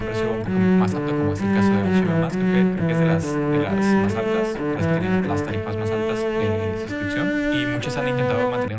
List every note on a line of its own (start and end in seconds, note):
0.00 0.45 A3
0.46 0.91 F#3
0.91 1.37 D3
1.39 1.84 G3
1.84 2.06 F#3
2.06 2.29 E3
2.32 2.78 F#3
2.79 3.22 E3
3.22 3.67 D3
3.67 4.09 G3
4.09 4.55 A3
4.58 4.79 D3
4.79 5.01 E3
5.01 5.24 F#3
5.25 5.48 D3
5.50 6.87 A3
6.88 7.80 D4
7.82 8.68 B3